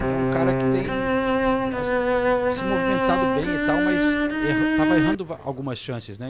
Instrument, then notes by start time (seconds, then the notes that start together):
cello
0.00 C3
0.87 C4
1.71 B3
2.56 C4
3.44 D4
4.29 D#4